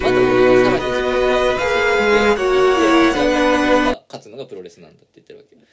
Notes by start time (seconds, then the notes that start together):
0.00 B2 D#4 F#4 B4
0.77 B3 F#4 B4 D#5
1.57 A#3 G#4 F5
1.98 G#3
2.36 A#3 F#4 C#5 F#5
2.76 E4
3.14 B3 D4 B4